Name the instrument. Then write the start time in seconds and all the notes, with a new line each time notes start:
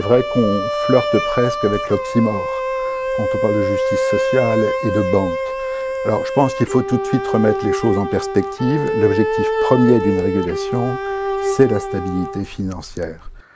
violin
0.00 D5
1.89 C5
6.67 G4
8.57 A4
10.50 G4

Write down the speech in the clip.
vrai qu'on flirte presque avec l'oxymore quand on parle de justice sociale et de banque. Alors je pense qu'il faut tout de suite remettre les choses en perspective. L'objectif premier d'une régulation, c'est la stabilité financière.